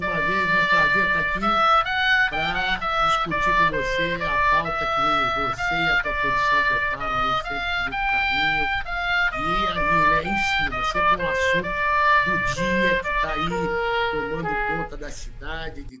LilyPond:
\new Staff \with { instrumentName = "oboe" } { \time 4/4 \tempo 4 = 129 d''2. e''4 | fis''4 g''8 fis''8 e''4 d''4 | c''4 d''4 e''2 | f''4 d''2 dis''4 |
f''4 g''2 f''4 | dis''4 d''4 g''4 dis''8 d''8 | c''4 d''2 c''4 | d''8 dis''8 ais'2 gis'4 | }